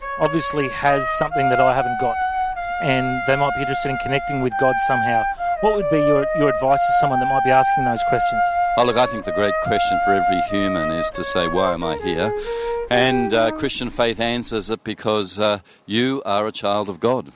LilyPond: \new Staff \with { instrumentName = "flute" } { \time 4/4 \tempo 4 = 140 cis''2 dis''4 f''4 | fis''2 f''2~ | f''2~ f''8 g''4.~ | g''8 f''8 dis''8 d''4 dis''4 f''8~ |
f''8 g''2 f''4.~ | f''8 cis''4 dis''4 f''4.~ | f''8 dis''4. cis''4 c''8 ais'8 | gis'4 ais'4 g'4 dis'4 | }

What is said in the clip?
obviously has something that I haven't got and they might be interested in connecting with God somehow. What would be your, your advice to someone that might be asking those questions? Oh, look, I think the great question for every human is to say, why am I here? And uh, Christian faith answers it because uh, you are a child of God.